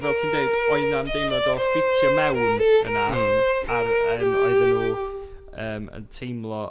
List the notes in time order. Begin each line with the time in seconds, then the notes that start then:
0.00 A#4
1.06 D#5
1.29 D5
1.56 C5
2.33 A#4
2.58 A4
2.86 A#4
3.12 C5
3.67 A#4
4.18 G4